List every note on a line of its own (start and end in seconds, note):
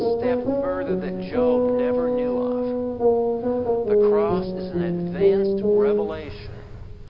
0.00 0.22 A#3
0.22 0.44 B3
0.45 0.86 C#4
0.86 1.31 F#3
1.34 2.99 B3
2.99 3.42 A#3
3.42 3.64 B3
3.65 3.85 A#3
3.85 4.29 G#3
4.29 4.73 F#3
4.73 5.17 F3
5.19 5.61 G3
5.61 6.05 G#3